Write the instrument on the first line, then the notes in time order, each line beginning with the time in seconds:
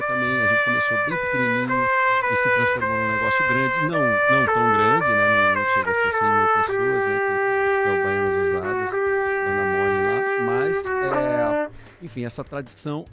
trumpet
0.00 D5
1.10 B4
1.68 C5
2.22 B4
2.80 C5
3.92 D5
4.47 A4
5.00 D5
5.55 C5
5.85 A#4
6.12 A4
6.68 G4
8.63 F#4
8.92 G4
10.84 F#4
11.14 D4